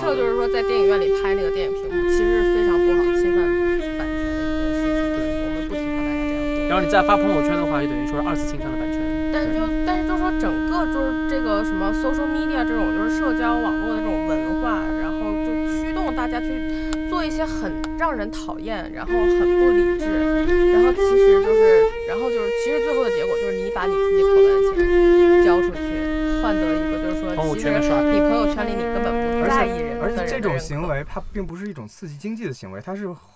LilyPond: \new Staff \with { instrumentName = "viola" } { \time 4/4 \tempo 4 = 63 g'2 f'2 | dis'2 d'2~ | d'4 dis'2.~ | dis'1~ |
dis'1 | f'4 dis'8 f'8 g'8 a'8 ais'4~ | ais'4 g'4 f'4 dis'4~ | dis'4 d'4 ais2 | }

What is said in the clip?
摄就是说在电影院里拍那个电影屏幕，其实是非常不好侵犯版权的一件事情。对我们不提倡大家这样做。然后你再发朋友圈的话，就等于说是二次侵犯了版权。但是就但是就说整个就是这个什么 social media 这种就是社交网络的这种文化，然后就驱动大家去 做一些很让人讨厌，然后很不理智，然后其实就是然后就是其实最后的结果就是你把你自己口袋的钱交出去，换得一个就是说其实你朋友圈里你根本不在意人的而且这种行为，它并不是一种刺激经济的行为，它是